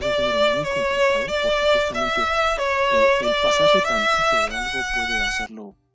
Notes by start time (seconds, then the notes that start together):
0.01 D5
0.63 C#5
1.28 D5
1.94 E5
2.58 C#5
3.22 D5
3.84 E5
4.50 F#5